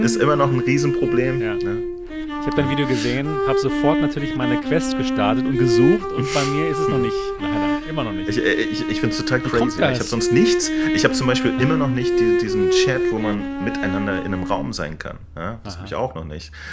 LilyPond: \new Staff \with { instrumentName = "viola" } { \time 4/4 \tempo 4 = 130 f'1~ | f'8 dis'8 d'2 g'4 | d'4 dis'8 d'8 c'2 | f'4 g'2. |
d'4 dis'2.~ | dis'2 f'4 dis'4 | c'2 f'4 fis'4 | f'8 dis'8 cis'2. | }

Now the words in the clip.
So ist immer noch ein Riesenproblem. Ja. Ja. Ich habe dein Video gesehen, habe sofort natürlich meine Quest gestartet und gesucht und bei mir ist es noch nicht, leider. Immer noch nicht. Ich, äh, ich, ich finde es total crazy. Ich habe sonst nichts. Ich habe zum Beispiel immer noch nicht die, diesen Chat, wo man miteinander in einem Raum sein kann. Ja, das habe ich auch noch nicht.